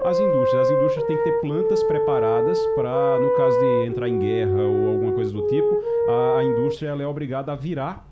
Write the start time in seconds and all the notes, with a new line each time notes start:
0.00 C5
0.96 A#4
1.46 A4
2.90 B4
3.88 F#4
5.34 G#4
5.82 A#4